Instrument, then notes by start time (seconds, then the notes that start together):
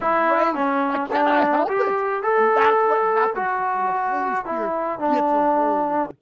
trombone
0.00 E4
0.54 C#4
1.11 D4
1.68 G4
2.22 A4
3.35 F#4
4.45 E4
4.98 D4